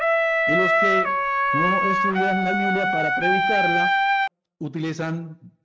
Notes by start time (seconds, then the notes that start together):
0.00 E5
1.04 C#5
2.14 F#5
3.21 G5